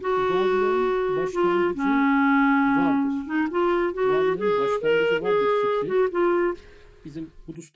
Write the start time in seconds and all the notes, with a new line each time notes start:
0.00 F#4
1.32 F4
1.74 C#4
3.26 D#4
3.50 F4
3.93 F#4
4.37 G#4
4.81 A#4
5.21 G#4
5.86 F#4
6.10 F4